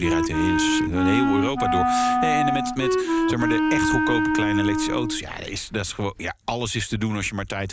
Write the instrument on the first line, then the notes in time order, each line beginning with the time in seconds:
clarinet
0.00 E4
0.28 D#4
0.90 C#4
1.53 B3
2.77 F#4
3.04 E4
3.35 D#4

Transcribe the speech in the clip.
Die rijdt heel, heel Europa door. En met, met zeg maar, de echt goedkope kleine elektrische auto's... ja, dat is, dat is gewoon, ja alles is te doen als je maar tijd